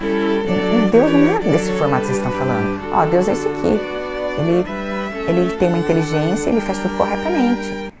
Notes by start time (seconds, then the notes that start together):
0.00 G3 C#4 E4 A4
0.43 F#3 D4 A4 D5
0.91 E3 E4 G4 C#5
1.38 F#3 D4 A4 D5
1.65 C#5
1.85 G3 B4
2.07 G4
2.23 F#4
2.32 G2 G4
2.78 D3 F#4 A4
3.72 B3 D5
4.41 A3
4.65 G3 B4 E5
5.11 A3 C#4 A4
5.58 D3 D4 F#5
6.50 G3 A#4 G5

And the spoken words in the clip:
Deus não é desse formato que vocês estão falando. Ó, Deus é esse aqui. Ele, ele tem uma inteligência, ele faz tudo corretamente,